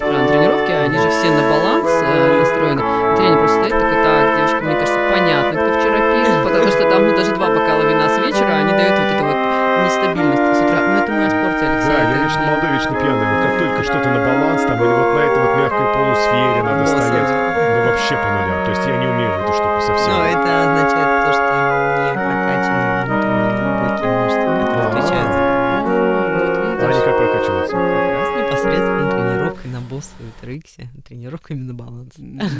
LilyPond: <<
  \new Staff \with { instrumentName = "clarinet" } { \time 4/4 \tempo 4 = 65 d''4 cis''4 b'4 a'4 | c''4 d''4 c''4 b'4 | c''4 d''4 dis''4 f''4 | g''2 gis''4 f''4~ |
f''4 dis''4 f''2 | dis''2 f''2 | fis''4 dis''2 cis''4 | ais'4 c''4 cis''4 ais'4 | }
  \new Staff \with { instrumentName = "trumpet" } { \time 4/4 a'2 gis'4 e'4 | a'4 b'4 a'4 gis'4 | a'4 b'4 c''4 ais'4~ | ais'2 gis'2 |
cis''4 c''4 cis''2~ | cis''4 c''4 cis''4. b'8 | ais'2 gis'8 fis'8 f'4 | fis'2 gis'4. fis'8 | }
  \new Staff \with { instrumentName = "saxophone" } { \time 4/4 fis'4 e'2 cis'4 | e'4 f'4 e'2~ | e'4 g'2 f'4 | dis'2. cis'8 dis'8 |
f'8 g'8 gis'2 ais'4~ | ais'4 gis'2. | cis'4 dis'8 cis'8 c'4 cis'4~ | cis'4 dis'4 cis'2 | }
  \new Staff \with { instrumentName = "bassoon" } { \time 4/4 d4 a4 e4 a,4 | a4 gis4 a4 e4 | a4 g4 c'4 d'4 | dis'2 c'4 cis'4 |
ais4 gis4 cis'8 c'8 ais8 gis8 | fis4 gis4 cis'4 cis4 | fis4 g4 gis4 cis4 | fis8 f8 dis4 f8 cis8 fis4 | }
>>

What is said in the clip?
утра на тренировке, а они же все на баланс э, настроены, и тренер просто стоит такой, так, девочки, мне кажется, понятно, кто вчера пил, потому что там, ну, даже два бокала вина с вечера, они дают вот эту вот нестабильность с утра. Но это мы о спорте, Алексей. Да, я вечно не- молодой, вечно пьяный. Вот как только что-то на баланс там, или вот на этой вот мягкой полусфере надо Босса, стоять. да. Мне вообще по нулям. То есть я не умею в эту штуку совсем. Но это означает то, что не прокачаны внутренние глубокие мышцы, которые отвечают А. за баланс. О, вот видишь. А они как прокачиваются? Как раз непосредственно тренировкой на боссу и трексе, тренировками на баланс.